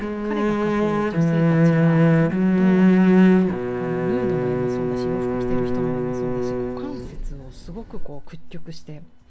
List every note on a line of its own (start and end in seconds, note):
0.00 1.12 G#3
1.12 2.30 E3
2.30 3.48 F#3
3.51 7.04 B2